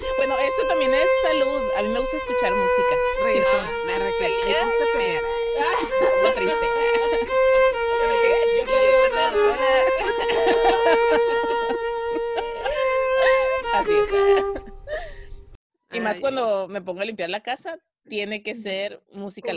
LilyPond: \new Staff \with { instrumentName = "violin" } { \time 4/4 \tempo 4 = 132 c''1~ | c''4 b'2 c''4 | ais'1~ | ais'4 c''4 ais'2 |
c''4 ais'2 c''4 | ais'8 gis'8 c''4 ais'2~ | ais'1 | c''2 ais'8 gis'8 g'4 | }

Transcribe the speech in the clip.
Bueno, eso también es salud. A mí me gusta escuchar música. reggaetón. Ah, sí, Raquel. A mí me pelea, gusta me- pelear. ah. Me pongo triste. ah. Yo Y yo perreo, perreo sola. Así es. ah. Y más Ay, cuando me pongo a limpiar la casa, tiene que ser música Con